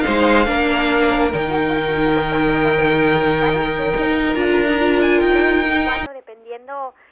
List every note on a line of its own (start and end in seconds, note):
0.00 0.45 D#4
0.00 0.47 C5
0.00 1.29 F5
0.07 0.46 G#3
0.45 1.32 A#3
0.45 1.32 D4
0.45 6.06 A#4
1.32 3.93 D#3
1.32 4.34 D#4
1.32 4.34 G5
3.97 4.35 D#4
4.34 5.21 D4
4.34 4.67 F4
4.34 4.99 A#5
4.69 4.78 D#4
4.78 5.65 F4
5.01 5.20 G#5
5.20 6.06 D#4
5.20 6.06 G5
5.65 6.06 D#4